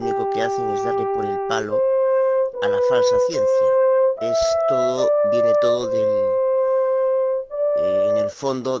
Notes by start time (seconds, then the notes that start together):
0.00 G4
1.69 C5
2.53 B4
3.32 C5
4.17 E5
4.97 D5
5.81 C5
7.50 D5